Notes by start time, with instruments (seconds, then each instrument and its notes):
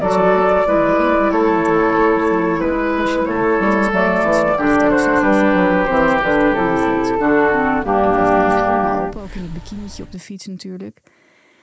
0.00 bassoon F#3, clarinet F#4, oboe A4, flute D5
0.66 bassoon G#3, clarinet E4, oboe B4
1.31 bassoon A3, oboe A4, flute C#5
2.59 bassoon G#3, oboe B4, flute B4
3.25 bassoon A3, oboe A4, flute C#5
3.59 bassoon G3
3.90 bassoon F#3, clarinet A3, flute D5
4.23 bassoon E3
4.57 bassoon D3, clarinet D4, oboe G4
4.90 oboe F#4, flute C5
5.21 bassoon G3, oboe G4, flute B4
5.54 bassoon F#3
5.85 bassoon E3, clarinet C4, flute C5
6.22 bassoon D3, clarinet D4, flute B4
6.52 bassoon C3, clarinet E4, flute A4
7.18 bassoon D3, clarinet D4, oboe F#4
7.51 clarinet C4
7.83 bassoon G2, clarinet A#3, oboe D4, flute G4